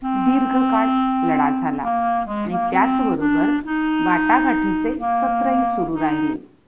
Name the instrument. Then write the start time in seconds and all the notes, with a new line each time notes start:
clarinet
0.02 C4
1.82 A#3
2.26 G#3
2.50 A#3
2.71 C4
3.17 D4
3.64 D#4
4.98 A#3
5.92 D#4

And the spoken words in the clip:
दीर्घकाळ लढा झाला आणि त्याचबरोबर वाटाघाटीचे सत्रही सुरू राहिले.